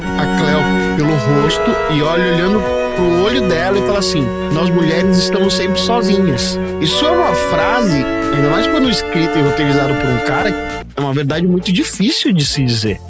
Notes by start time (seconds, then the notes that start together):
0.00 F#3 C#4 A#4 F#5
0.99 G#3 G#4 B4 E5
1.50 A#3
1.95 B3 F#4 D#5
2.94 B2
3.95 F#3 A#4 C#5
6.88 B3 B4 D5
7.38 C#4
7.88 E4 A4 E5
8.83 D4 F5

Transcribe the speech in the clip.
a Cleo pelo rosto e olha olhando pro olho dela e fala assim: Nós mulheres estamos sempre sozinhas. Isso é uma frase, ainda mais quando escrita e roteirizada por um cara, é uma verdade muito difícil de se dizer.